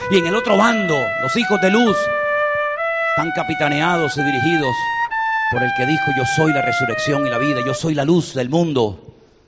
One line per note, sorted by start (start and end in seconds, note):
0.00 0.46 B4
0.46 1.39 E5
1.39 1.85 F#5
1.86 2.77 D5
2.77 3.22 E5
3.22 4.15 F#5
4.16 4.62 G5
4.62 5.08 A#5
5.10 5.55 A5
5.55 6.46 G5
6.46 6.89 F5
6.89 7.12 D#5
7.12 7.81 D5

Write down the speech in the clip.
Y en el otro bando, los hijos de luz, tan capitaneados y dirigidos por el que dijo, yo soy la resurrección y la vida, yo soy la luz del mundo,